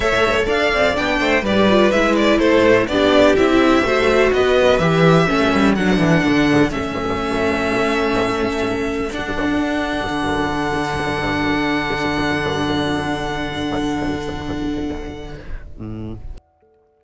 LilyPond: <<
  \new Staff \with { instrumentName = "violin" } { \time 4/4 \tempo 4 = 125 e''4 f''4 g''4 d''4 | e''8 d''8 c''4 d''4 e''4~ | e''4 dis''4 e''2 | fis''2 e''2~ |
e''2. fis''4~ | fis''1~ | fis''1~ | fis''1 | }
  \new Staff \with { instrumentName = "violin" } { \time 4/4 cis''4 d''4. c''8 b'4~ | b'4 a'4 g'2 | c''4 b'2 a'4~ | a'1~ |
a'1~ | a'1~ | a'1~ | a'1 | }
  \new Staff \with { instrumentName = "viola" } { \time 4/4 a'2 d'4 g'8 f'8 | e'2 d'4 e'4 | fis'2 g'4 cis'4 | d'2 cis'2~ |
cis'2. d'4~ | d'1~ | d'1~ | d'1 | }
  \new Staff \with { instrumentName = "cello" } { \time 4/4 a4 d'8 c'8 b8 a8 g4 | gis4 a4 b4 c'4 | a4 b4 e4 a8 g8 | fis8 e8 d4 a2~ |
a2. d'4~ | d'4 d2.~ | d1~ | d1 | }
>>